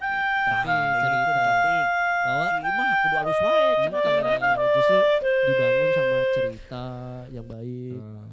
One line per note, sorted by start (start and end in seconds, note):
0.00 0.65 G5
0.66 2.61 F5
2.62 3.23 G5
3.23 3.89 D#5
3.91 4.21 D5
4.21 4.38 D#5
4.40 4.56 F5
4.56 5.21 D5
5.21 6.52 C5